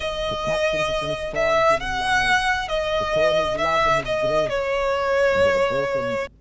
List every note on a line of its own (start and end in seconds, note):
0.00 1.34 D#5
1.35 1.80 E5
1.80 2.68 F#5
2.68 3.57 D#5
3.57 4.02 E5
4.05 4.49 D#5
4.49 6.27 C#5